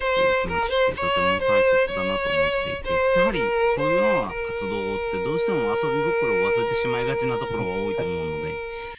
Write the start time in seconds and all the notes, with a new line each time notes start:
0.00 C5
0.48 A#4
0.69 C5
0.96 C#5
1.40 C5
1.87 C#5
2.85 C5
3.32 A#4
3.77 C5
4.29 A#4